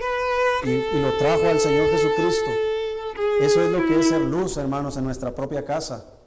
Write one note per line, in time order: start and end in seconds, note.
0.00 0.62 B4
0.65 3.15 A4
3.15 3.77 G#4
3.77 4.39 E4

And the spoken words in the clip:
Y, y lo trajo al Señor Jesucristo. Eso es lo que es ser luz, hermanos, en nuestra propia casa,